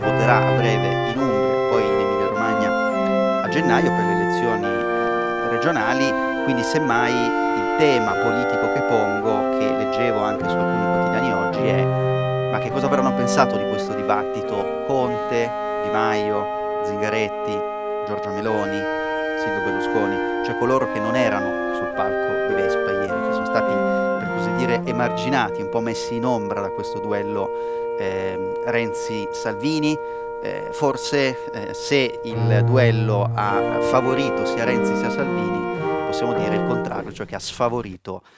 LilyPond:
<<
  \new Staff \with { instrumentName = "clarinet" } { \time 4/4 \tempo 4 = 52 c''8 d''8 e''4 f''8 e''8 a''4 | g''2 f''2 | e''4 f''4 dis''4 d''4 | dis''1 |
g''2 gis''4 g''4 | f''4. dis''8 d''2~ | d''1~ | d''4 ais'2. | }
  \new Staff \with { instrumentName = "saxophone" } { \time 4/4 g'4 c''2 a'4 | d''4 c''8 ais'8 a'4 g'4~ | g'4 a'4 g'2~ | g'4 gis'2. |
ais'2 c''8 d''8 dis''8 d''8 | c''4 ais'8 a'8 ais'2~ | ais'1~ | ais'4 f'4 dis'8 f'8 g'4 | }
  \new Staff \with { instrumentName = "horn" } { \time 4/4 e'8 f'8 g'4 c'4 f'4~ | f'4 e'4 f'4 d'4 | c'2. b4 | c'1 |
dis'4 f'4 dis'8 f'8 g'4 | c'4 f'2.~ | f'1~ | f'4 d'8 c'8 ais4 dis'4 | }
  \new Staff \with { instrumentName = "double bass" } { \time 4/4 c4 c'8 ais8 a8 g8 f4 | ais4 c'4 d'4 b4 | c'4 f4 c4 g4 | c'8 ais8 gis2. |
dis'4 d'4 c'4. ais8 | a8 g8 f4 ais2~ | ais1 | ais,4 ais8 gis8 g8 f8 dis8 f8 | }
>>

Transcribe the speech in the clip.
voterà a breve in Umbria, poi in Emilia Romagna a gennaio per le elezioni eh, regionali, quindi semmai il tema politico che pongo, che leggevo anche su alcuni quotidiani oggi, è ma che cosa avranno pensato di questo dibattito Conte, Di Maio, Zingaretti, Giorgia Meloni, Silvio Berlusconi, cioè coloro che non erano sul palco di Vespa ieri, che sono stati per così dire emarginati, un po' messi in ombra da questo duello eh, Renzi-Salvini. Eh, forse eh, se il duello ha favorito sia Renzi sia Salvini, possiamo dire il contrario, cioè che ha sfavorito